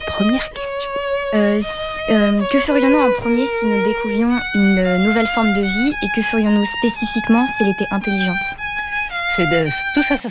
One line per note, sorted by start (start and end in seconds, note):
0.00 0.51 D#5
0.55 1.61 C#5
1.61 2.40 D#5
2.40 2.66 C#5
2.67 3.20 B4
3.20 4.28 A#4
4.30 4.83 F#5
4.84 5.62 F5
5.62 5.89 F#5
5.91 6.44 G#5
6.45 6.95 A#5
6.95 8.01 G#5
8.01 8.54 G5
8.58 9.09 G#5
9.09 9.63 F5
9.65 10.18 G5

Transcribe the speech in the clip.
première question? Euh, euh, que ferions-nous en premier si nous découvrions une nouvelle forme de vie et que ferions-nous spécifiquement si elle était intelligente? De- tout ça, ce